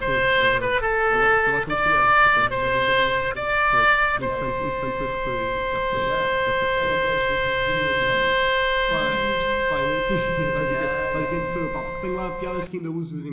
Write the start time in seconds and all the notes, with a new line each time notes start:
0.00 C5
0.61 B4
0.81 A4
1.69 D5
2.50 C5
3.35 D5
4.21 C5